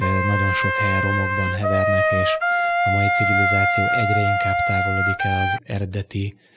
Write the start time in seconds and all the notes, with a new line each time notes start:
0.00 C5
1.62 D#5
2.40 F5
5.19 G5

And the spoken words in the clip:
nagyon sok helyen romokban hevernek, és a mai civilizáció egyre inkább távolodik el az eredeti